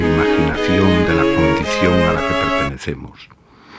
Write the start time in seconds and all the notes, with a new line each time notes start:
0.00 G#3 B3 D#4 G#4
0.24 A#3 C#4
0.54 B3 D#4 G#4 D#5
0.80 G#3
1.06 C#3 E4 C#5
1.36 A#4
1.61 G#3 G#4 C5 D#5
2.14 C#4 C#5 E5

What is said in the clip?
imaginación de la condición a la que pertenecemos.